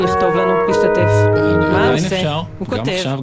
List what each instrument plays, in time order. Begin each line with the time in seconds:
0.00 tuba F#3, trombone F#4, horn A#4, trumpet C#5
0.34 trombone E4
0.67 tuba G#3, trombone D#4, trumpet B4
0.98 tuba G#2, horn G#4
1.32 tuba D#3, trumpet A#4
1.67 horn G4